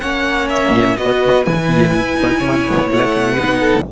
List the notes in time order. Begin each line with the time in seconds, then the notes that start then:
0.00 A#3 C#4 C#5 F#5
0.49 E5
0.97 B3 F#4 B4 D#5
1.45 E3 E4 G#5
1.94 E4
2.16 D#4
2.39 C#4 C#5
2.67 B3
2.90 A3 F#5
3.32 B3 D#4 B4
3.60 A4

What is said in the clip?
Y el Batman y el Batman Black Mirror